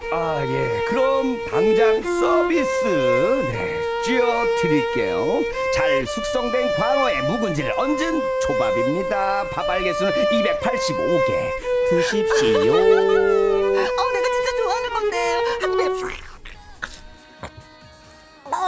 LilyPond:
\new Staff \with { instrumentName = "violin" } { \time 4/4 \tempo 4 = 119 ais'2. a'4 | f'4 c''2 ais'4~ | ais'2. c''4 | d''2. c''4~ |
c''2. d''4~ | d''4 c''2 b'4 | a'2. b'4~ | b'4. ais'16 gis'16 ais'4 fis'4 | }